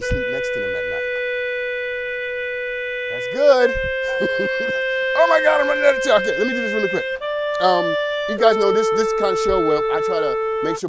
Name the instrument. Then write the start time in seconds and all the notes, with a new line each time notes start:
clarinet
0.01 B4
3.57 C5
7.20 D5
8.38 A4